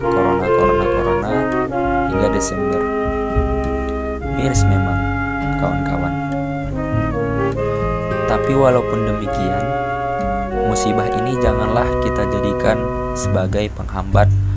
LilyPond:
<<
  \new Staff \with { instrumentName = "flute" } { \time 4/4 \tempo 4 = 143 ais'4 c''4 cis''4 dis''4 | f''4 dis''2.~ | dis''2 f''2~ | f''1 |
dis''4 cis''4 dis''2~ | dis''2 f''2~ | f''4 fis''2 dis''4~ | dis''1 | }
  \new Staff \with { instrumentName = "saxophone" } { \time 4/4 f'4 c''4. ais'8 gis'8 fis'8 | f'4 ais'4 gis'2~ | gis'1~ | gis'1~ |
gis'4. g'8 c''2~ | c''2 cis''2~ | cis''2. b'4~ | b'1 | }
  \new Staff \with { instrumentName = "clarinet" } { \time 4/4 cis'4 f'2 dis'4 | cis'2 c'2~ | c'2 cis'2~ | cis'1 |
dis'4 cis'4 gis'2~ | gis'1~ | gis'4 fis'2.~ | fis'1 | }
  \new Staff \with { instrumentName = "tuba" } { \time 4/4 ais4 a4 ais4 c'4 | cis'4 fis4 gis2~ | gis2 cis2~ | cis2. cis'4 |
c'4 ais4 gis2~ | gis2 cis'2~ | cis'4 ais2 b4~ | b1 | }
>>